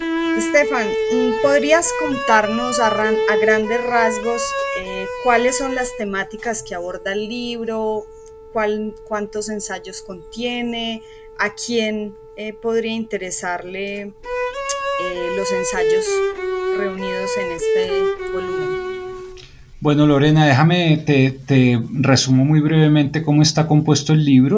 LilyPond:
\new Staff \with { instrumentName = "violin" } { \time 4/4 \tempo 4 = 99 e'4 a'2 b'8 cis''8 | d''4 a'4 b'4 cis''4 | b'2 a'2~ | a'1~ |
a'1~ | a'2.~ a'8 b'8 | cis''4 b'4 a'8 g'8 fis'4 | b'4 a'8 g'8 fis'2 | }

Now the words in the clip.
Estefan, mm, ¿podrías contarnos a, grandes rasgos eh, cuáles son las temáticas que aborda el libro, cuántos ensayos contiene, a quién podría interesarle eh, los ensayos reunidos en este volumen? Bueno, Lorena, déjame, te, te resumo muy brevemente cómo está compuesto el libro.